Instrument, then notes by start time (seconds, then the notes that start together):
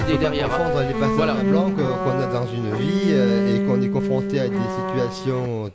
double bass
0.00 C4
0.47 B3
0.93 A3
1.34 G3
1.81 F#3
2.75 G3
4.55 F#3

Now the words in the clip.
suicider faut pas derrière. hein. confondre les passages Voilà. à blanc qu'on a dans une vie euh, et qu'on est confronté à des situations